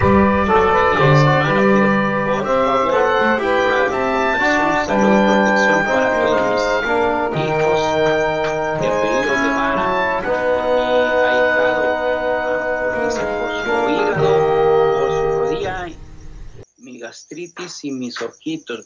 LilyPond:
<<
  \new Staff \with { instrumentName = "oboe" } { \time 4/4 \tempo 4 = 123 d''1~ | d''4 e''4 fis''4 g''4 | a''2 g''2~ | g''4 f''2 g''4~ |
g''2 gis''2 | a''4 fis''2.~ | fis''2. f''4~ | f''4 dis''2. | }
  \new Staff \with { instrumentName = "saxophone" } { \time 4/4 b'4 a'8 b'8 c''4 b'4~ | b'4 c''2 b'4 | e''4 d''4 b'2 | c''2 ais'2~ |
ais'2 c''4 cis''4~ | cis''4 b'2.~ | b'1 | ais'8 gis'8 g'2. | }
  \new Staff \with { instrumentName = "trombone" } { \time 4/4 g'4 a'4 g'8 fis'8 g'4~ | g'2 a'4 g'4~ | g'4 fis'4 d'2 | dis'2 d'4 dis'4~ |
dis'2. e'4~ | e'4 dis'2.~ | dis'1 | d'4 ais2. | }
  \new Staff \with { instrumentName = "double bass" } { \time 4/4 g4 fis4 d4 g4~ | g4 c'4 b8 a8 e'4 | c'4 d'4 g2 | c'8 ais8 gis4 ais4 dis4~ |
dis2 gis4 cis'4 | fis4 b2.~ | b2~ b8 ais8 gis4 | ais4 dis2. | }
>>